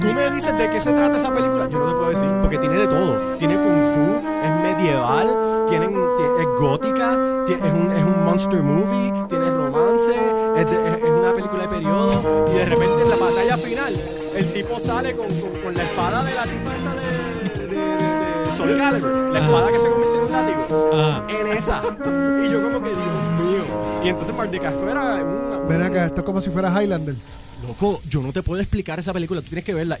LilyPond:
\new Staff \with { instrumentName = "bassoon" } { \time 4/4 \tempo 4 = 71 f'8 dis'8 d'8 c'8 b8 g8 c'4 | d'4 dis'4 a4 b4 | c'4 g2 c'8 ais8 | a4 ais8 gis8 g8 dis8 ais4 |
dis1~ | dis4 dis'4 cis'8 c'8 ais4 | dis'8 dis8 gis4 cis'4 gis4 | gis,4 cis2. | }